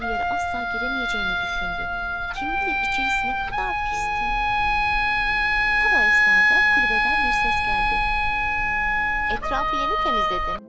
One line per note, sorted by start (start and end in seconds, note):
0.00 2.35 F5
2.35 3.51 G5
3.51 9.40 G#5
9.41 10.59 D#5